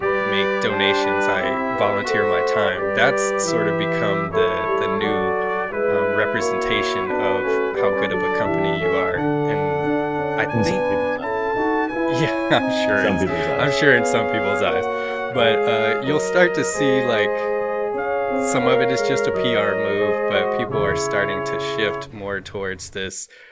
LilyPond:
<<
  \new Staff \with { instrumentName = "trumpet" } { \time 4/4 \tempo 4 = 87 d''4 c''8 b'8 e''2 | d''4 e''4~ e''16 cis''4 d''8.~ | d''16 b'4 cis''4 b'4 d''8.~ | d''16 e''4 fis''2 gis''8.~ |
gis''16 a''4 gis''2 e''8.~ | e''16 f''4 fis''4 f''4 dis''8.~ | dis''2 f''2 | dis''2 cis''2 | }
  \new Staff \with { instrumentName = "horn" } { \time 4/4 b'4 g'2 c''4 | b'2~ b'16 a'4.~ a'16~ | a'16 b'4 fis'2 b'8 a'16~ | a'16 g'8 a'2~ a'8 b'8.~ |
b'16 a'4 b'8 cis''8 dis''4 cis''8.~ | cis''1~ | cis''16 c''4.~ c''16 cis''2~ | cis''4 c''4 gis'2 | }
  \new Staff \with { instrumentName = "trombone" } { \time 4/4 g'4 d'4 e'4 fis'4 | g'2~ g'16 e'4 fis'8.~ | fis'16 e'2 d'8 cis'8 b16 cis'16 d'16~ | d'8. cis'8 d'2~ d'8.~ |
d'16 e'8 fis'8 e'4 dis'4 gis'8.~ | gis'4~ gis'16 fis'4 gis'4 ais'8.~ | ais'16 gis'2~ gis'8. ais'4~ | ais'4 gis'8 fis'8 e'2 | }
  \new Staff \with { instrumentName = "tuba" } { \time 4/4 g2 c'8 b8 a4 | g4 e4~ e16 a8 g8 fis8.~ | fis16 gis4 ais4 b8 a8 g8 fis16~ | fis16 e8 a8 d4 d'8 cis'8 b8.~ |
b16 cis'8 dis'8 e'4 c'4 cis'8.~ | cis'16 b4 ais4 gis4 fis8.~ | fis16 gis4.~ gis16 cis'8 c'8 ais8 gis8 | fis4 gis4 cis2 | }
>>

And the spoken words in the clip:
make donations. I volunteer my time. That's sort of become the the new um, representation of how good of a company you are. And I in think Yeah, I'm sure. In some people's eyes. I'm sure in some people's eyes, but uh, you'll start to see like some of it is just a PR move, but people mm-hmm. are starting to shift more towards this